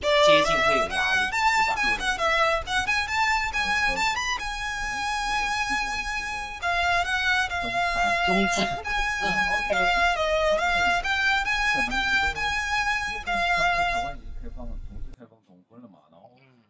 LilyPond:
\new Staff \with { instrumentName = "violin" } { \time 4/4 \tempo 4 = 136 d''4 e''4 fis''4 a''4 | gis''8 fis''8 e''4 fis''8 gis''8 a''4 | gis''4 a''8 b''8 gis''2~ | gis''2. f''4 |
fis''4 f''2. | gis''2 f''4 dis''4 | f''4 g''4 gis''4 g''4 | gis''2 f''2 | }